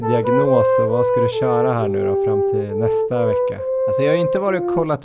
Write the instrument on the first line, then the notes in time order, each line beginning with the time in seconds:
horn
0.01 A4
0.23 B4
0.44 C5
0.88 B4
1.32 A4
1.78 G4
2.67 A4
3.11 B4
3.56 C5
4.46 F4